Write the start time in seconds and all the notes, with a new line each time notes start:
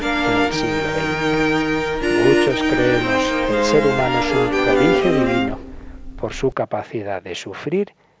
0.00 A#3 D4 A#4 F5
0.50 D#3 D#4 G5
2.01 D4 F4 A#5
2.49 D#4 G5
2.75 D4
3.01 C4 C5
3.27 A#3
3.48 G#3 F5
4.00 A#3 D4 A#4
4.28 G#4
4.50 B3 G4 G5
4.75 F5
4.99 C4 D#5
5.25 F5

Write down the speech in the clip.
en el siglo XX. Muchos creemos que el ser humano es un prodigio divino por su capacidad de sufrir